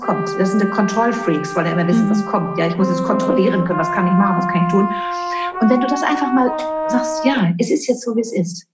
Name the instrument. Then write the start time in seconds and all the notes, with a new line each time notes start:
trombone
0.03 G4
2.77 C4
3.69 F4
5.53 F#4
6.44 D#4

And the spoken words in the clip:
kommt. Das sind die Control Freaks, weil ja immer wissen, mhm. was kommt. Ja, ich muss es kontrollieren können, was kann ich machen, was kann ich tun. Und wenn du das einfach mal sagst, ja, es ist jetzt so, wie es ist.